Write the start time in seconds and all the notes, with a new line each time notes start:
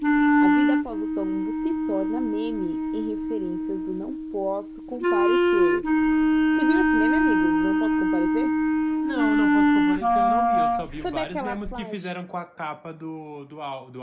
0.00 D4
0.84 D#4
5.00 F4
5.82 D#4
9.15 D4
10.00 A#3